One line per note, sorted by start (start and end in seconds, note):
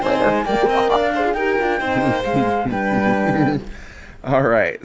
0.00 0.24 C4
0.00 0.45 D#4
0.00 0.44 C5
0.00 0.45 G#5
0.24 0.44 G#3
0.44 0.66 A#3
0.44 1.12 A#4
0.44 0.68 D5
0.44 0.89 G5
0.66 0.89 C4
0.66 0.90 D#5
0.89 1.34 D4
0.89 1.12 D5
0.89 1.33 F5
1.14 1.37 G#4
1.14 1.24 C5
1.24 1.34 F4
1.33 1.56 D#4
1.33 1.59 G4
1.33 1.78 A#4
1.33 2.22 G5
1.59 1.80 D4
1.59 1.79 F4
1.79 2.01 C4
1.79 2.22 D#4
1.79 2.67 C5
2.01 2.23 A#3
2.22 2.69 G#3
2.22 2.66 G#4
2.22 2.68 F5
2.69 3.59 G3
2.69 3.58 D4
2.69 3.58 B4
2.69 3.59 G5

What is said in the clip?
later. All right.